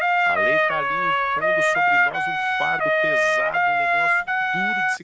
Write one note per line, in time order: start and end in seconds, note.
0.00 0.35 F5
0.35 0.69 D#5
0.69 1.40 C#5
1.40 1.74 D#5
1.74 2.10 F5
2.13 2.80 F#5
2.80 3.50 D#5
3.53 4.23 F5
4.26 4.97 F#5